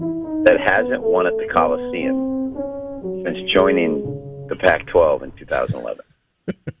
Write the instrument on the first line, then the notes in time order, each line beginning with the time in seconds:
tuba
0.00 E4
0.24 D#4
0.52 C#4
0.77 B3
1.01 A3
1.54 B3
2.01 C4
2.54 C#4
3.01 F#3
3.53 G#3
4.04 C#3